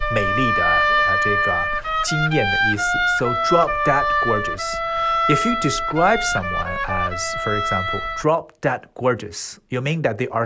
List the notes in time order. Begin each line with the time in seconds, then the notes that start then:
0.00 D5
1.83 D#5
2.07 F5
2.30 G5
2.76 F5
3.23 E5
3.66 D5
4.57 E5
5.95 F5
6.41 D5
6.64 C#5
6.87 D5
7.10 E5